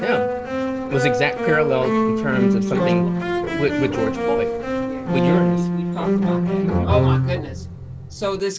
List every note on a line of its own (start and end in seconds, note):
0.00 0.45 B3
0.45 0.91 C4
0.92 1.36 B3
1.36 1.83 A#3
1.84 2.30 A3
2.30 2.77 G3
2.78 3.20 F3
3.20 3.43 F4
3.47 3.68 E4
3.68 3.91 D4
3.93 4.15 C4
4.15 4.61 A#3
4.61 5.07 C4
5.07 5.99 F3
6.03 6.23 G3
6.23 6.46 F3
6.46 6.69 G3
6.70 6.90 F2
6.90 7.36 C3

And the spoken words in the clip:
him, was exact parallel in terms of something with, with George Floyd. Yeah, with Uranus. We, have talked about that. Mm-hmm. Oh my goodness. So this